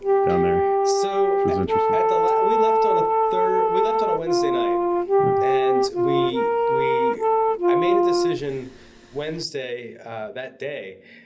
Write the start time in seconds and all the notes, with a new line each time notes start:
0.00 G4
1.66 A4
4.21 F4
5.04 G4
5.90 F4
6.31 A#4
7.17 A4
7.56 F4